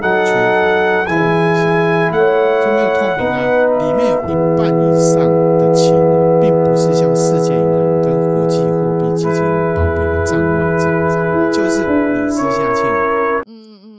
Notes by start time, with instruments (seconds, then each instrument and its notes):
0.00 tuba F#3, trombone D#4, horn A4, trumpet F#5
1.06 tuba E3, trombone E4, horn G#4, trumpet G#5
2.11 tuba A3, horn C#5, trumpet F#5
3.17 tuba B3, trombone D#4, horn B4
3.70 trumpet E5
4.24 tuba E3, trombone B3, horn G#4
9.21 trombone E4, trumpet B4
9.75 tuba E2
10.28 tuba E3
11.32 tuba E4
11.86 tuba D4
12.36 tuba C#4, horn A#4, trumpet C#5